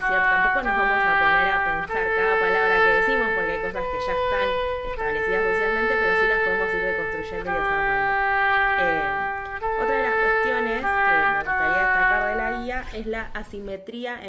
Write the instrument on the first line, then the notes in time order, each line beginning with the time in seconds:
oboe
0.00 F#4
0.63 G4
1.88 A4
3.74 B4
4.97 A4
7.45 G4
9.60 A4
10.82 G4
11.45 F#4